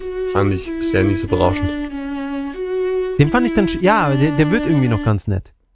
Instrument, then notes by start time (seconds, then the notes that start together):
viola
0.00 F#4
0.65 E4
1.28 D4
1.90 C#4
2.54 F#4
3.22 E4
3.83 D4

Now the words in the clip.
fand ich bisher nicht so berauschend. Den fand ich dann, ja, der, der wird irgendwie noch ganz nett.